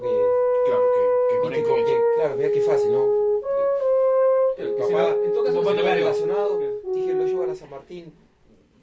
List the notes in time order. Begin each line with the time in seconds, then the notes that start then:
0.00 B4
1.52 A#4
2.29 G#4
3.42 C#5
3.79 C5
4.58 G#4
6.83 F#4